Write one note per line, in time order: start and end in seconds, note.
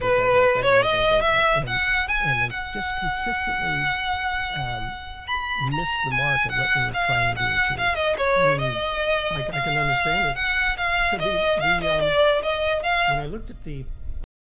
0.01 0.62 B4
0.62 0.82 C#5
0.82 1.21 D#5
1.21 1.62 E5
1.66 2.08 F#5
2.08 2.49 G#5
2.50 5.27 F#5
5.27 5.68 B5
5.71 6.11 A#5
6.11 6.49 G#5
6.49 6.90 F#5
6.93 7.34 F5
7.36 7.77 F#5
7.77 7.95 F5
7.95 8.15 D#5
8.17 8.58 C#5
8.58 9.51 D#5
9.52 10.35 F5
10.35 10.76 F#5
10.77 11.18 F5
11.19 11.60 D#5
11.60 11.80 F5
11.81 12.00 D#5
12.00 12.42 D5
12.42 12.83 D#5
12.83 13.24 F5